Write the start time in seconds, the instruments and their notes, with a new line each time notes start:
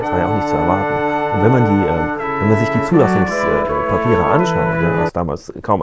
0.00 cello D3, trombone D4, saxophone A4, trumpet F#5
2.18 cello C#3, trombone E4, trumpet E5
2.90 cello F#3, trombone F#4, trumpet D5
3.28 cello G#3, trombone E4, saxophone B4
3.67 cello A3, trumpet C#5
4.00 saxophone A4
4.38 cello E3, trumpet B4
4.75 saxophone G#4
4.94 trombone D4